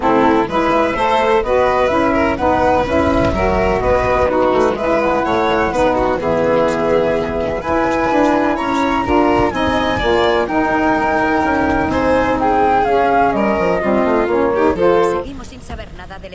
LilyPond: <<
  \new Staff \with { instrumentName = "flute" } { \time 4/4 \tempo 4 = 126 a'4 e''2 dis''4 | e''4 fis''4 e''2 | dis''4 b'4 e''8 fis''4.~ | fis''4 e''2. |
gis''2 ais''2 | gis''2 g''2~ | g''4 gis''4 g''4 f''4 | dis''2 cis''4 c''4 | }
  \new Staff \with { instrumentName = "violin" } { \time 4/4 e'4 b'4 c''4 b'4~ | b'8 ais'8 b'2 ais'4 | b'4 fis'4 b'4 cis''4 | b'8 fis'8 gis'2. |
b'2 cis''4 ais'4 | dis''4 d''4 ais'2~ | ais'4 c''4 gis'2 | ais'4 f'4. g'8 a'4 | }
  \new Staff \with { instrumentName = "saxophone" } { \time 4/4 c'4 e'4 a'4 fis'4 | e'4 dis'4 e'4 fis'4~ | fis'4 dis'4 e'2 | dis'4 b2. |
e'2. f'4 | dis'4 f'4 dis'2~ | dis'2. cis'4~ | cis'4 c'4 cis'8 dis'8 f'4 | }
  \new Staff \with { instrumentName = "bassoon" } { \time 4/4 a4 gis4 a4 b4 | cis'4 b4 cis'4 fis4 | b4. a8 gis4 a4 | b4 e2. |
e'4 d'4 cis'4 d'4 | c'4 ais4 dis'2 | cis'4 c'2 cis'4 | g8 f8 g8 a8 ais4 f4 | }
>>